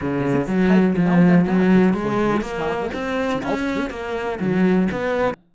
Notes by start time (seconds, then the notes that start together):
0.01 C#3
0.46 F#3
0.96 F3
1.45 F#3
1.93 G#3
2.41 A#3
2.93 C4
3.43 C#4
3.90 A#3
4.39 F#3
4.91 B3